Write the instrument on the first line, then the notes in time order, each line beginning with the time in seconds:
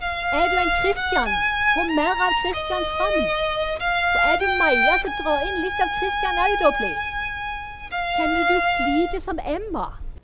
violin
0.00 F5
0.95 F#5
1.25 G#5
1.88 A#5
2.53 D#5
3.80 F5
4.40 G5
5.06 G#5
7.91 F5